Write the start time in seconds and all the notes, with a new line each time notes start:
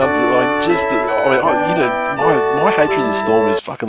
0.00 D4 F#4 A4 D5
0.68 C#4 E4 E5
1.07 F#5
1.42 B3 D4 D5 G5
1.80 E4
2.17 A3 F#4 A5
2.86 G3 E4
3.25 A3 C#5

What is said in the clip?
under. Like just, I mean, I, you know, my my hatred of the storm is fucking